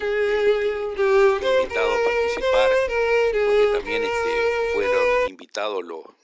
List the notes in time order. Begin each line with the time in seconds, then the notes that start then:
0.00 G#4
0.96 G4
1.42 C5
1.69 A#4
2.40 C5
2.88 A#4
3.33 G#4
3.85 A#4
4.81 B4